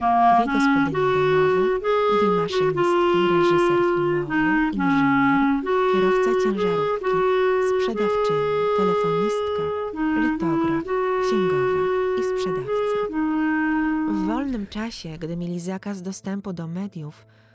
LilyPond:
\new Staff \with { instrumentName = "clarinet" } { \time 4/4 \tempo 4 = 133 ais4 cis'4 fis'2 | gis'4. fis'8 f'2~ | f'4. dis'4 cis'4.~ | cis'8 fis'2 gis'4 fis'8~ |
fis'4. gis'2~ gis'8~ | gis'2 dis'4 e'4 | fis'1 | gis'4 dis'2. | }